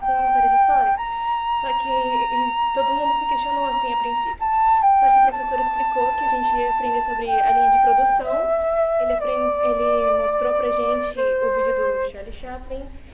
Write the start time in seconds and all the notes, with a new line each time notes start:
0.00 G5
0.97 A#5
4.39 A5
4.82 G5
5.31 A5
7.25 G5
8.23 E5
9.19 D5
11.16 C5